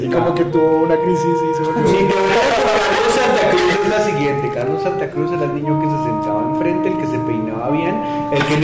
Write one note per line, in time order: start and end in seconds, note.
0.00 0.50 F4
0.50 2.53 A#4
2.53 4.56 G#4
4.57 5.08 G4
5.08 5.58 F4
5.58 7.61 D#4
7.61 8.61 D4